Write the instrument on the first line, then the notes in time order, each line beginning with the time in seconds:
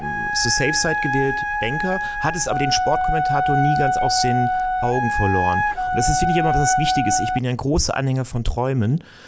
flute
0.00 G#5
2.47 F#5
4.91 G#5
5.75 F#5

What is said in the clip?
The Safe Side gewählt, Banker, hattest aber den Sportkommentator nie ganz aus den Augen verloren. Und das ist, finde ich, immer was Wichtiges. Ich bin ja ein großer Anhänger von Träumen